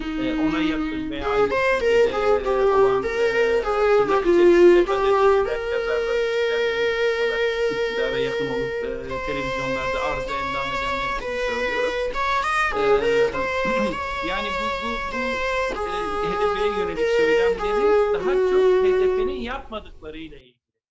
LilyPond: \new Staff \with { instrumentName = "viola" } { \time 4/4 \tempo 4 = 99 dis'2 gis'8 c''8 ais'8 gis'8 | g'4 ais'4 gis'8. g'16 f'4 | g'4 ais'2.~ | ais'2. c''4~ |
c''4 cis''4. b'4. | cis''8 dis''8 gis'8 ais'8 c''4 cis''4~ | cis''4 c''4 gis'2 | ais'4 gis'4 fis'2 | }